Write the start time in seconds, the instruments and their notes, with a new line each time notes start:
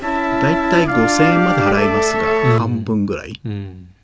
0.00 bassoon C#4, cello E4, viola E5, trumpet A5
0.85 bassoon D4, cello F4, viola D5, trumpet F5
1.31 cello G4
1.74 bassoon A3, cello A4, trumpet E5
2.16 viola C#5